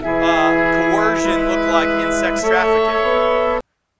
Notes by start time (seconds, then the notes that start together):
0.00 E3 E4 G#4 E5
1.23 G#3 B4
2.40 A3 A4 C#5
3.02 B3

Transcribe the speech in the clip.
uh, coercion look like in sex trafficking.